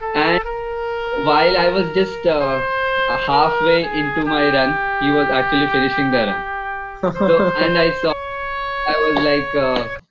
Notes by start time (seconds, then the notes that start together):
0.00 A4
0.44 A#4
2.39 C5
3.31 A#4
3.82 G#4
4.25 G4
7.14 C5
8.08 C#5